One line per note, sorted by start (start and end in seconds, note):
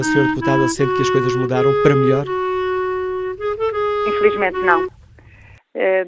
0.00 0.37 D#4
0.38 0.75 E4
0.76 1.50 F#4
1.50 2.23 G#4
2.23 3.35 F#4
3.37 3.56 G#4
3.57 3.72 A4
3.72 4.47 G#4
4.50 4.88 F#4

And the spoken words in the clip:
Sra. Deputada sente que as coisas mudaram para melhor? Infelizmente não. Uh,